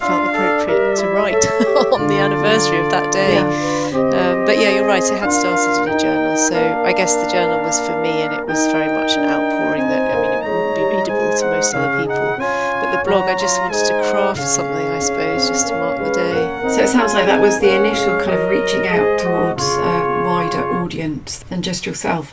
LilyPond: <<
  \new Staff \with { instrumentName = "trumpet" } { \time 4/4 \tempo 4 = 92 f''4 e''2 d''4~ | d''2 dis''2 | f''4 g''4 f''2~ | f''4 g''2 gis''4 |
ais''4 gis''8 fis''8 f''8 fis''8 gis''4 | ais''4 gis''8 fis''8 f''2~ | f''4 fis''4 gis''4 fis''8 f''8 | dis''2 cis''2 | }
  \new Staff \with { instrumentName = "horn" } { \time 4/4 e''8 d''4. cis''4 a'4~ | a'4. b'8 c''2 | ais'1~ | ais'2. c''4 |
cis''4 c''4 gis'4 cis''4~ | cis''4 c''4 gis'2 | cis''8 b'8 ais'4 gis'4 cis''4~ | cis''4 c''4 gis'2 | }
  \new Staff \with { instrumentName = "trombone" } { \time 4/4 f'8 a'8 ais'8 e'8 a'8 g'8 f'4~ | f'2 g'4 gis'4 | f'4 dis'4 d'2~ | d'4 dis'2.~ |
dis'2 cis'8 dis'8 f'4 | fis'8 f'8 dis'4 cis'2~ | cis'4. dis'8 f'8 dis'8 cis'4 | ais'4 gis'8 fis'8 f'2 | }
  \new Staff \with { instrumentName = "tuba" } { \time 4/4 d'4 g4 a4 d4~ | d4 d'4 c'2 | d'4 dis'4 ais2~ | ais4 dis'4 d'4 c'8 ais8 |
gis8 g8 gis4 cis4 cis'4 | fis4 gis4 cis4 cis'8 c'8 | ais8 gis8 ais8 c'8 cis'8 c'8 ais8 gis8 | fis4 gis4 cis2 | }
>>